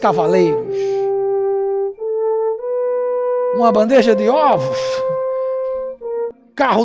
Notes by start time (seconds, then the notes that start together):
0.00 A4
0.64 G4
1.97 A4
2.58 B4
3.89 C5
6.01 A#4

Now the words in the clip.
cavaleiros. Uma bandeja de ovos, carro